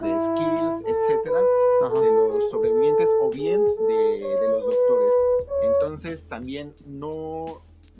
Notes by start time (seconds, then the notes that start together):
0.01 E4
0.83 A4
1.26 B4
1.89 A4
2.29 G#4
2.52 A4
3.38 G#4
3.76 A4
4.21 C#5
4.60 B4
5.47 C#5